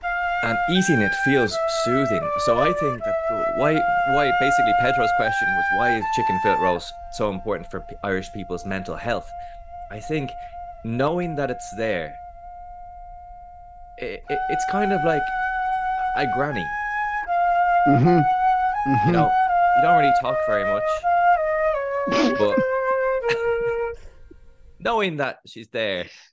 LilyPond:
\new Staff \with { instrumentName = "flute" } { \time 4/4 \tempo 4 = 80 f''4 g''4 e''4 d''4 | e''4 f''2 g''4 | a''4 f''2.~ | f''1~ |
f''2. fis''4~ | fis''2 gis''4 f''4 | fis''4 gis''8 fis''8 f''4 dis''4 | f''8 dis''8 cis''4 c''4 ais'4 | }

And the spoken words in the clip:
and eating it feels soothing. So I think that why why basically Pedro's question was why is chicken fillet rolls so important for P- Irish people's mental health? I think knowing that it's there, it, it, it's kind of like a granny. Mm-hmm. Mm-hmm. You know, you don't really talk very much, but knowing that she's there,